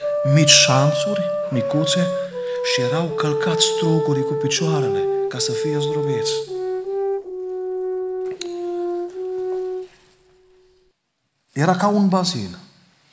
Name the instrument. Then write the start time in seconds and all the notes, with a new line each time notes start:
horn
0.00 D5
1.52 C#5
2.31 B4
3.07 A4
4.56 G4
5.34 A4
6.47 F#4
6.83 G4
7.24 F#4
8.39 F4
9.11 F#4